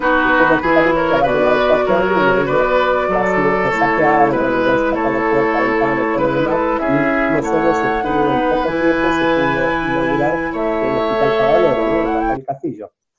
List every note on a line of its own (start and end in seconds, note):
0.00 0.61 B3
0.00 0.61 D#4
0.00 0.62 F#4
0.00 0.92 B4
0.62 1.24 E3
0.62 1.23 E4
0.62 0.93 G#4
0.93 1.23 A#4
0.93 1.24 C#5
1.23 1.86 B2
1.23 3.70 F#4
1.23 1.84 B4
1.23 1.87 D5
1.85 2.47 F#3
1.85 2.45 A#4
1.85 2.48 C#5
2.45 3.08 B3
2.45 3.07 B4
2.45 3.70 D5
3.08 3.70 F#3
3.08 4.31 A4
3.70 4.34 A3
3.70 8.03 E4
3.70 4.32 C#5
4.31 4.95 G#3
4.31 4.93 B4
4.31 4.94 B4
4.94 6.17 A3
4.94 6.18 A4
4.94 6.17 C#5
6.17 6.79 G#3
6.17 6.78 B4
6.17 6.49 B4
6.49 6.80 A4
6.78 7.41 C#4
6.78 7.41 G#4
6.78 7.40 E5
7.41 8.03 A3
7.41 8.04 C#5
7.41 8.66 F#5
8.03 8.67 B3
8.03 8.64 D#4
8.03 10.51 B4
8.66 10.52 E3
8.66 11.14 E4
8.66 10.52 G#5
10.52 12.37 A3
10.52 12.37 C#5
10.52 12.05 E5
11.15 11.74 A4
11.74 12.36 E4
12.05 12.20 F#5
12.20 12.36 G5